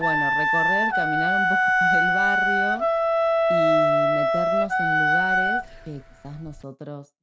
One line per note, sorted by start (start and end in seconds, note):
0.00 0.91 A5
0.91 2.78 F#5
2.79 4.66 E5
4.69 5.62 F#5